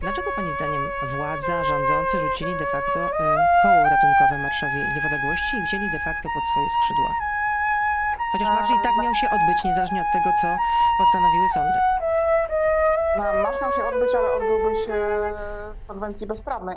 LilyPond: \new Staff \with { instrumentName = "flute" } { \time 4/4 \tempo 4 = 125 cis''2. c''4~ | c''4 cis''4. dis''8 f''4 | g''4 gis''2.~ | gis''4 ais''2 gis''4~ |
gis''4 ais''2 gis''4 | fis''8 gis''4. ais''2 | fis''4 e''4 dis''4 e''8 dis''8 | cis''4 b'4 a'4 gis'4 | }